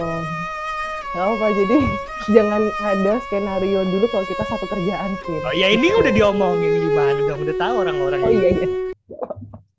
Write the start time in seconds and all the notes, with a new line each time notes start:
0.00 D#5
1.01 C#5
2.07 D#5
3.11 C#5
5.23 C5
6.28 G#4
7.35 F#4